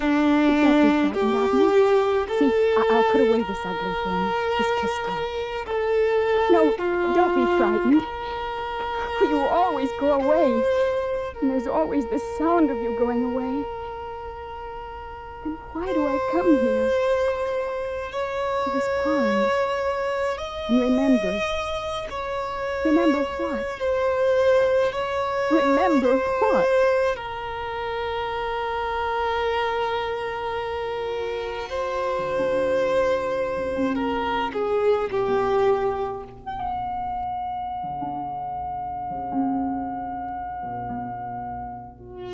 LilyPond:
\new Staff \with { instrumentName = "violin" } { \time 4/4 \tempo 4 = 53 d'4 g'4 a'4 ais'4~ | ais'4 a'4 f'4 ais'4~ | ais'4 c''4 ais'2~ | ais'2 c''2 |
cis''2 dis''4. cis''8~ | cis''4 c''4 cis''4 c''4 | ais'1 | c''2 ais'8 gis'8 g'4 | }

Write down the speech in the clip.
But don't be frightened of me. See, I- I'll put away this ugly thing, this pistol. No, don't be frightened. You always go away. And there's always the sound of you going away. Then why do I come here? To this pond. And remember. Remember what? Remember what?